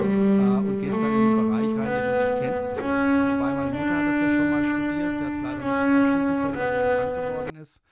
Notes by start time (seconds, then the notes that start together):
0.00 G3
0.92 A3
1.84 B3
2.79 C#4
3.72 D4
5.60 C#4
6.54 B3